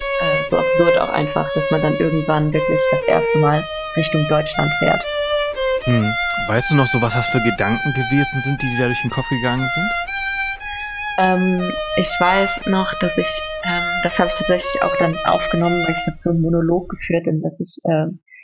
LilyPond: \new Staff \with { instrumentName = "violin" } { \time 4/4 \tempo 4 = 119 cis''4 c''4 cis''2~ | cis''4 c''4 ais'4 dis''4~ | dis''4 f''4 d''4 c''8 dis''8 | f''4 g''4 f''4 g''4~ |
g''4 gis''4 ais''4 f''4 | g''4 gis''2 dis''4 | f''4 dis''2 f''4 | dis''4 cis''4 dis''4 f''4 | }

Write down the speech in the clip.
äh, so absurd auch einfach, dass man dann irgendwann wirklich das erste Mal Richtung Deutschland fährt. Hm. Weißt du noch so, was das für Gedanken gewesen sind, die dir da durch den Kopf gegangen sind? Ähm, ich weiß noch, dass ich, ähm, das habe ich tatsächlich auch dann aufgenommen, weil ich habe so einen Monolog geführt und das ist äh,